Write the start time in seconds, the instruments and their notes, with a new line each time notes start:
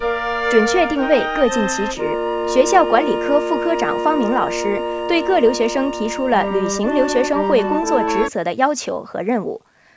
0.00 bassoon A#3, clarinet A#4, oboe D5, flute F5
0.96 bassoon D#4, oboe D#5, flute G5
1.44 bassoon C4, clarinet C5, flute A5
1.95 bassoon A#3, clarinet F4, oboe D5, flute A#5
6.32 bassoon G3, clarinet G4
6.81 bassoon D4, clarinet F#4, flute A5
7.30 bassoon G3, clarinet G4, flute A#5
7.55 clarinet F#4, flute A5
7.80 bassoon A3, clarinet E4
8.06 oboe C#5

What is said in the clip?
准确定位，各尽其职。学校管理科副科长方明老师对各留学生提出了履行留学生会工作职责的要求和任务。